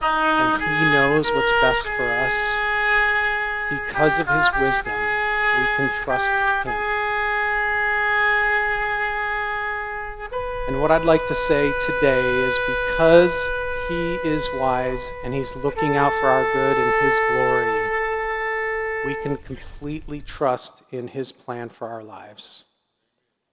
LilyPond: \new Staff \with { instrumentName = "oboe" } { \time 4/4 \tempo 4 = 99 dis'4 gis'4 ais'4 gis'4~ | gis'2~ gis'8 g'8 f'8 g'8 | gis'2 g'4 gis'4~ | gis'1~ |
gis'4 b'2.~ | b'1~ | b'2 a'2~ | a'1 | }